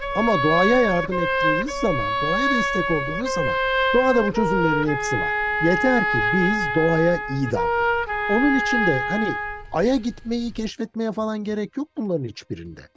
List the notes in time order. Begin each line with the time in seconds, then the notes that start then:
0.00 C#5
1.11 C5
1.66 C#5
3.24 C5
4.33 A#4
4.86 G#4
7.55 A#4
8.07 G#4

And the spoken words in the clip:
Ama doğaya yardım ettiğiniz zaman, doğaya destek olduğunuz zaman doğada bu çözümlerin hepsi var. Yeter ki biz doğaya iyi davranalım. Onun için de hani Ay'a gitmeyi keşfetmeye falan gerek yok bunların hiçbirinde.